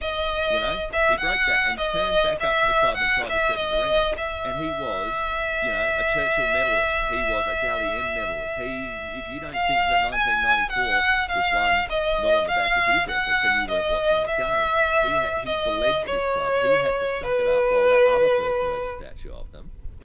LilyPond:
\new Staff \with { instrumentName = "violin" } { \time 4/4 \tempo 4 = 101 dis''4. e''8 fis''4 dis''4 | e''4 fis''8 e''8 dis''4 e''4~ | e''1~ | e''1 |
f''4 gis''4 fis''4 f''4 | dis''4 f''4 fis''4 dis''4 | e''2 dis''4 cis''4~ | cis''4 b'2. | }